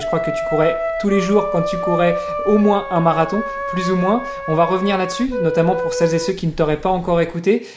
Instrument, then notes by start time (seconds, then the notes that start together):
flute
0.00 E5
1.06 D5
2.62 C#5
5.30 B4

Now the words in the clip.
je crois que tu courais tous les jours quand tu courais au moins un marathon, plus ou moins. On va revenir là-dessus, notamment pour celles et ceux qui ne t'auraient pas encore écouté.